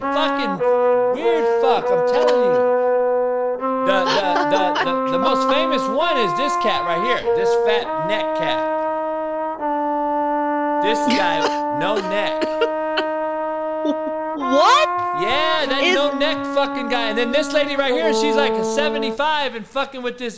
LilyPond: \new Staff \with { instrumentName = "trombone" } { \time 4/4 \tempo 4 = 100 cis'4 b4 ais4 b4~ | b2 c'4 d'4 | c'2 f'2 | ais4 dis'2. |
d'1 | dis'1 | f'2 cis'2~ | cis'4.~ cis'16 b16 a2 | }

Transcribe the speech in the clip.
fucking weird fuck. I'm telling you. The, the, oh the, the, the most famous one is this cat right here. This fat neck cat. This guy, no neck. What? Yeah, that Is- no neck fucking guy. And then this lady right here, she's like a 75 and fucking with this